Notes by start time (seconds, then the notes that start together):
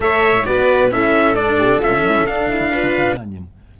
0.00 A3 A4 C#5 E5
0.45 B3 F#4 B4 D5
0.90 C#4 E4 A4 E5
1.35 D4 D5
1.58 G4
1.79 C#4 F4 E5
2.05 E4
2.26 D4 F5
2.49 E4
2.71 F4 B4